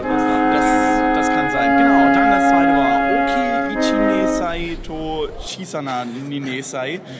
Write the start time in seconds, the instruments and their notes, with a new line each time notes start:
0.00 bassoon C4, clarinet D#4, oboe G#4
0.06 flute F#5
1.50 bassoon C#4, clarinet C#4, flute F5
2.24 bassoon C#3
2.98 bassoon C#4
3.71 bassoon C4, clarinet D#4, flute D#5